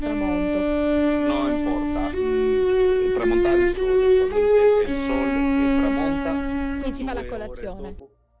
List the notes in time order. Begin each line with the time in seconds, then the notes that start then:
0.00 D4
2.13 F#4
3.20 F4
3.76 F#4
4.31 G#4
4.85 C#4